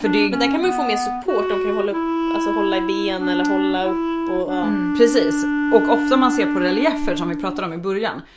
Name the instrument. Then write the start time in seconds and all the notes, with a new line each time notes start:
clarinet
0.00 D4
0.29 C#4
0.59 B3
1.25 F#4
1.89 E4
3.17 D4
3.80 E4
4.45 D4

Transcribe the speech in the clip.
För det- Men där kan man ju få mer support. De kan ju hålla upp, alltså hålla i ben eller hålla upp och ja. Precis. Och ofta man ser på reliefer som vi pratade om i början